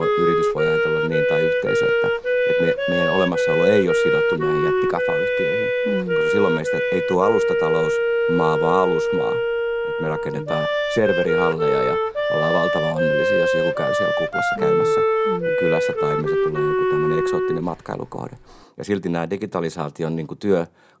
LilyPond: \new Staff \with { instrumentName = "clarinet" } { \time 4/4 \tempo 4 = 109 gis'4 ais'4 b'4 ais'4 | b'4 cis''4 b'4 ais'4 | fis'4 b'2 ais'4 | b'4 ais'2.~ |
ais'2. d''4 | c''8 ais'8 a'4 d''4. c''8~ | c''4 d''4 f''8 a'4. | b'4 a'8 g'8 fis'2 | }